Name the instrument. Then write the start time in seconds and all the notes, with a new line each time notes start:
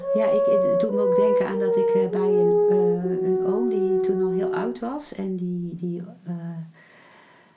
horn
0.00 C#5
0.88 B4
1.50 A#4
2.08 G#4
3.00 F#4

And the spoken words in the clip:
Ja, ik, het doet me ook denken aan dat ik uh, bij een, uh, een oom die toen al heel oud was en die, die uh,